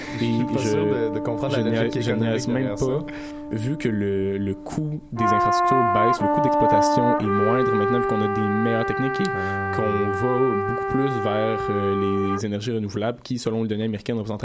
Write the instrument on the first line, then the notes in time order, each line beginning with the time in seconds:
trombone
0.00 D4
5.16 F4
6.19 D4
7.23 G4